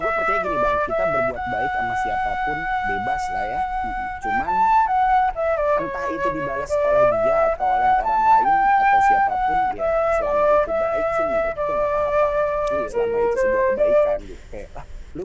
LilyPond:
\new Staff \with { instrumentName = "flute" } { \time 4/4 \tempo 4 = 135 e''4 d''4 e''4 fis''4~ | fis''1~ | fis''4. g''8 a''4 fis''4 | e''8 d''8 cis''2 d''4 |
e''4 fis''4 a''4 g''4~ | g''4 fis''4 e''4 d''4 | e''2 d''2~ | d''4 ais'4 c''4 d''4 | }